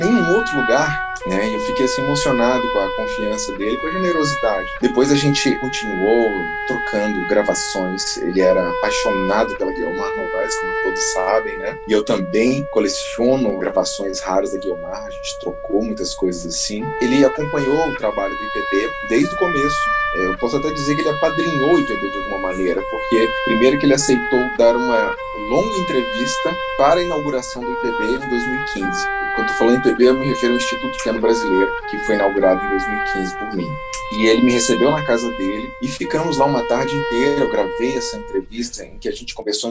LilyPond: \new Staff \with { instrumentName = "oboe" } { \time 4/4 \tempo 4 = 50 fis'4 b'2 cis''4 | gis'2. b'4 | a'2 cis''2~ | cis''2 a'8 b'8 cis''4 |
d''4 cis''2 c''4 | gis'8 ais'8 c''2 ais'8 gis'8 | g'4 c''4 ais'8 gis'8 g'4 | c''2 ais'2 | }